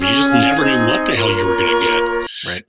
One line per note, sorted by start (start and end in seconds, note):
0.00 0.54 C#4
0.00 0.57 C#4
0.00 1.15 G#4
0.00 0.29 C#5
0.31 0.59 F5
0.54 1.15 C4
0.54 1.12 D#4
0.54 1.14 D#5
1.14 2.27 A#3
1.14 2.27 F4
1.14 2.27 A#4
1.14 2.27 C#5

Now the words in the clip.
You just never knew what the hell you were going to get. Right.